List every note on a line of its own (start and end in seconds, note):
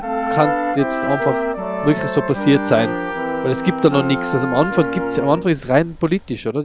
0.00 0.35 A3
0.00 0.38 C4
0.00 0.77 A4
0.00 0.77 F5
0.35 0.74 B3
0.35 0.77 D4
0.77 1.17 C4
0.77 1.17 E4
0.77 1.55 G4
0.77 1.53 E5
1.17 1.56 A#3
1.17 1.57 C4
1.53 2.33 F#3
1.53 2.35 A3
1.53 2.32 A4
1.53 1.92 D5
1.97 2.36 C5
2.32 2.72 G3
2.32 3.12 D4
2.32 3.88 G4
2.32 3.89 A#4
2.75 3.13 F3
3.12 3.87 E3
3.12 4.68 C4
3.87 4.65 F3
3.87 5.45 F4
3.87 4.67 A4
4.68 5.47 A#2
4.68 5.45 C#4
4.68 5.46 A#4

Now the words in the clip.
kann jetzt einfach wirklich so passiert sein, weil es gibt da noch nichts. Also am Anfang gibt es, am Anfang ist es rein politisch, oder?